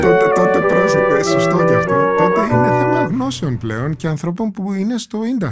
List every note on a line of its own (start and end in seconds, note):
0.00 0.60 A3
0.00 0.61 F#4
0.00 0.61 C#5
0.00 0.31 F#5
0.31 1.24 D5
0.60 0.91 G3
0.60 1.85 G4
0.60 1.23 B4
0.94 1.24 F#3
1.24 1.84 E3
1.24 1.55 C#5
1.24 1.56 E5
1.55 1.85 B4
1.55 1.87 D5
1.84 2.46 F#3
1.84 2.15 C#4
1.84 2.47 A#4
1.84 2.49 C#5
2.15 2.30 D4
2.33 2.48 E4
2.48 3.12 B2
2.48 3.10 D4
2.48 3.12 F#4
2.48 3.12 B4